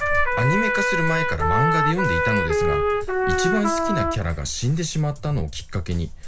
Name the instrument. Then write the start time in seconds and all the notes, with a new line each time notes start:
trumpet
0.00 D5
0.25 B4
1.39 A4
1.97 B4
2.49 G#4
3.08 F#4
3.63 E4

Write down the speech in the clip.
アニメ化する前から漫画で読んでいたのですが、一番好きなキャラが死んでしまったのをきっかけに、